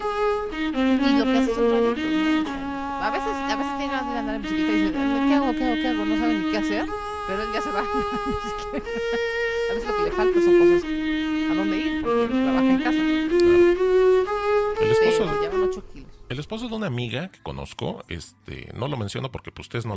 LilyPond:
\new Staff \with { instrumentName = "viola" } { \time 4/4 \tempo 4 = 122 gis'4 dis'8 c'8 cis'8 c'8 ais4 | dis'4 cis'2.~ | cis'4 dis'4 cis'4 dis'4~ | dis'2 gis'2~ |
gis'2 ais'2 | gis'8 fis'8 f'4 dis'2~ | dis'8 ais8 c'4 dis'4 f'4 | fis'4 gis'4 a'4 gis'8 fis'8 | }